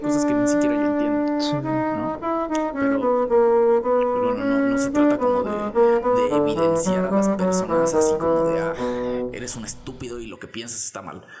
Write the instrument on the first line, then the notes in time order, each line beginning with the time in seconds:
bassoon
0.00 D4
1.62 D#4
2.21 E4
2.48 D#4
2.73 C#4
2.99 B3
3.29 A#3
3.82 B3
4.36 C#4
4.93 D4
5.17 B3
5.43 G#3
5.74 A#3
6.01 B3
6.28 D3
6.54 E3
6.84 F#3
7.09 G3
7.38 F#3
7.67 E3
7.91 D#3
8.18 E3
8.75 B2